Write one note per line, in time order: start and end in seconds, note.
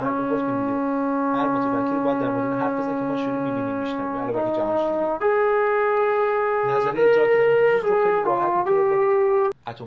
0.00 4.33 C#4
4.33 5.20 D#4
5.20 6.94 G#4
6.94 7.81 A#4
7.82 8.25 G#4
8.25 8.65 F4
8.65 9.52 G4